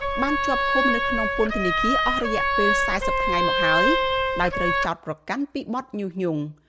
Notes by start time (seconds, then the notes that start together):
0.00 C#5
1.49 D#5
2.23 C#5
3.00 C5
4.51 C#5